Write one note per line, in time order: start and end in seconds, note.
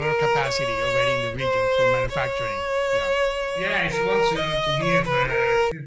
0.00 0.43 A#4
0.43 1.34 C#5
1.39 2.07 C5
2.09 3.90 C#5
3.90 4.35 A#4
4.35 4.81 D#5
4.81 5.04 C#5
5.04 5.27 B4
5.29 5.71 A#4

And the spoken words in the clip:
lot of capacity already in the region for manufacturing. Yeah. Yeah, if you want to, to give uh, third